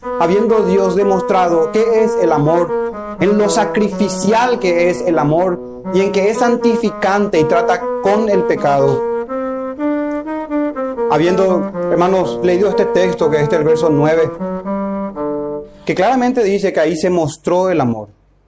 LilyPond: \new Staff \with { instrumentName = "bassoon" } { \time 4/4 \tempo 4 = 123 b4 ais4 b4 gis4 | ais4 b8 ais8 gis8 fis8 e4 | fis4 b,2. | fis4 b8 ais8 gis4 ais4 |
b4 ais8 gis8 ais4 c'4 | d'4 dis'8 d'8 c'8 ais8 a8 g8 | f4 ais,4 ais4 a4 | ais4 e8 fis8 g4 d4 | }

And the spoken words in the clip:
habiendo Dios demostrado qué es el amor, en lo sacrificial que es el amor y en que es santificante y trata con el pecado. Habiendo, hermanos, leído este texto, que es el verso 9, que claramente dice que ahí se mostró el amor,